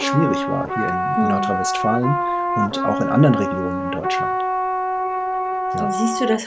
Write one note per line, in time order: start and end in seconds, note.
0.00 0.67 C#4
0.68 2.02 F#4
2.02 2.70 F4
2.70 4.03 C#4
4.03 6.39 F#4